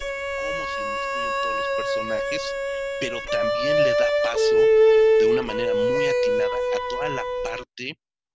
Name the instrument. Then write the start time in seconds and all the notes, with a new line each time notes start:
violin
0.00 C#5
3.27 D5
4.34 A4
5.47 B4